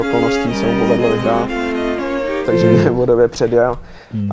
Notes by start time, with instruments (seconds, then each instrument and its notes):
0.00 viola C#4, cello C#4, violin G#4 F5
0.47 cello G3, violin A#4 D#5
0.98 cello G#3, viola C4, violin G#4
1.22 violin F#4
1.47 cello A3, violin F4 F5
1.75 violin D#5
1.97 cello A#3, viola C#4, violin C#5
2.23 viola D#4, violin G4
2.43 cello F3, viola F4, violin A4 C5